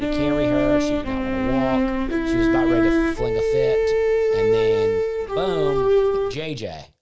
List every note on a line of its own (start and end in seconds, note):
0.00 1.04 D4
1.04 2.09 C4
2.10 3.15 E4
3.17 5.27 A4
5.28 6.33 G4